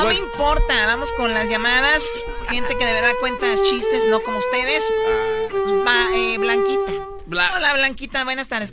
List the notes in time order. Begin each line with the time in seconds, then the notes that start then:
0.00 A#4
2.56 B4
3.39 G4
3.81 A4
4.23 B4
4.65 A4
5.50 G4
5.93 F#4
6.35 G4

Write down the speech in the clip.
No me importa, vamos con las llamadas. Gente que de verdad cuenta chistes, no como ustedes. Ah, Va, eh, Blanquita. Bla- Hola, Blanquita, buenas tardes.